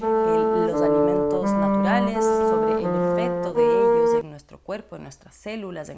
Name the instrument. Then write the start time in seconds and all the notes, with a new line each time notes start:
bassoon
0.00 A3
0.70 D3
1.41 G3
2.12 A3
2.80 F3
3.54 A#3